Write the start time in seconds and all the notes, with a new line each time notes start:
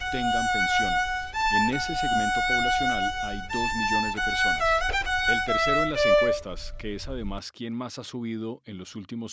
0.00 F#5
1.32 A5
1.72 F#5
3.48 A5
4.17 F#5
4.60 E5
4.80 F#5
4.92 G5
5.05 F#5
5.47 E5
5.94 D5